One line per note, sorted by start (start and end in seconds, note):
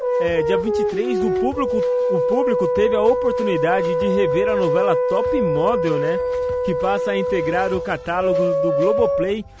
0.00 0.30 B4
0.34 0.64 A#4
0.64 0.91 G#4
0.91 1.51 F#4
1.53 8.13 B4
8.14 9.31 C#5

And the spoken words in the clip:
é, dia 23, o público, o público teve a oportunidade de rever a novela Top Model, né? Que passa a integrar o catálogo do Globoplay